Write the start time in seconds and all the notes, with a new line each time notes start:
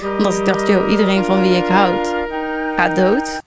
0.00 G3 G4 A#4 D#5
1.13 D4 F4 F5
2.27 D#4 G5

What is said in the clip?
Omdat ik dacht, joh, iedereen van wie ik houd gaat dood.